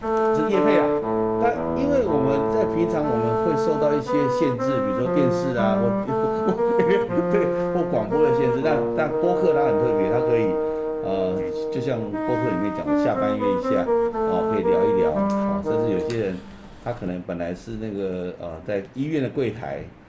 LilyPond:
\new Staff \with { instrumentName = "bassoon" } { \time 4/4 \tempo 4 = 119 a4 d4 a,4 e,4 | a,2 a2 | b4 c'4 f4 g4 | a4 ais4 f2 |
ais4 ais,4 dis2~ | dis1 | dis'4. d'8 c'8 b8 c'8 ais8 | a4 ais4 g4 dis4 | }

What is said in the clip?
是叶配啦。但因为我们在平常我们会受到一些限制，比如说电视啊，或或对或广播的限制。那但播客它很特别，它可以呃，就像播客里面讲的，下班约一下哦，可以聊一聊哦，甚至有些人他可能本来是那个呃在医院的柜台，